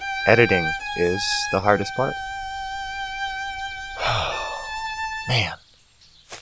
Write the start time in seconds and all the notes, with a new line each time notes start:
0.00 G5
0.80 G#5
1.63 G5
4.30 A5